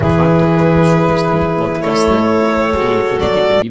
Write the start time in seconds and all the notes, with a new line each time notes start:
0.00 E3 E4 G#4 B4
1.81 A3 A4 C#5
2.73 G#3 F#4
3.19 F#3 D5